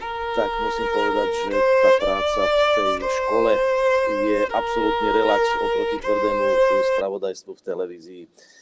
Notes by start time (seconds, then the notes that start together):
0.00 A#4
1.51 C5
2.00 D5
3.00 C5
4.49 A#4
6.02 C5